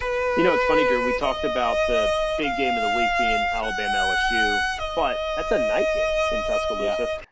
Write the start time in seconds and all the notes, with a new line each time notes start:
0.00 B4
1.21 D#5
2.42 F5
3.62 F#5
4.78 D#5